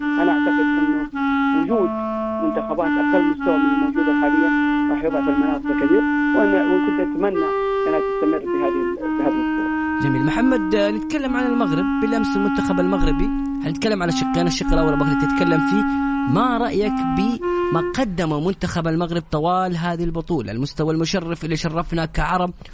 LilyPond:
\new Staff \with { instrumentName = "clarinet" } { \time 4/4 \tempo 4 = 107 d'2 cis'4 a4~ | a4 d'4 cis'4 d'4~ | d'4 cis'4 d'2~ | d'4 g'2 f'4 |
dis'1 | cis'1~ | cis'4 c'4 cis'2~ | cis'2 c'4 f'4 | }